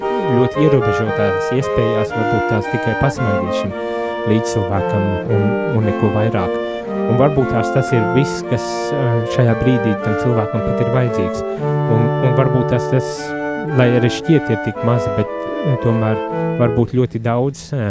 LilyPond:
<<
  \new Staff \with { instrumentName = "clarinet" } { \time 4/4 \tempo 4 = 114 dis''4. f''8 g''4 dis''4 | f''4 g''4 f''8 dis''8 d''4~ | d''4 c''4 ais'4 c''4 | d''4 dis''4 f''2 |
d''2 g''4 f''8 e''8~ | e''2 d''2~ | d''4 fis''4 g''4 fis''4 | e''4 d''4 c''4 b'4 | }
  \new Staff \with { instrumentName = "saxophone" } { \time 4/4 ais'4 c''8 d''8 dis''4 c''4 | ais'2 c''4 ais'4~ | ais'4 a'4 g'4 f'4~ | f'4 g'4 f'4 a'4 |
ais'4. c''8 d''2~ | d''4 cis''4 a'2~ | a'1 | b'2~ b'8 a'4 gis'8 | }
  \new Staff \with { instrumentName = "horn" } { \time 4/4 g'4 gis'4 ais'4 gis'4 | f'4 dis'8 d'8 c'4 f'4~ | f'4. dis'8 d'4 c'4 | ais2 c'4 f'4~ |
f'2 ais'4 a'4 | ais'4 a'8 g'8 fis'2~ | fis'4 d'4 e'4 d'4 | b4 e'2. | }
  \new Staff \with { instrumentName = "double bass" } { \time 4/4 dis'4 gis4 dis4 gis4 | d'4 dis'4 a4 ais4~ | ais4 f4 g4 a4 | ais4 g4 a4 f4 |
ais2 a8 g8 d'4 | g4 a4 d2~ | d4 d'4 cis'4 d'4 | gis2 a4 e4 | }
>>